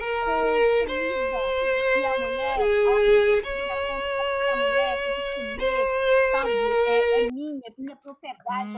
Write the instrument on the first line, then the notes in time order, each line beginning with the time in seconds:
violin
0.00 A#4
0.88 C5
2.57 G#4
3.43 C#5
5.59 C5
6.44 A#4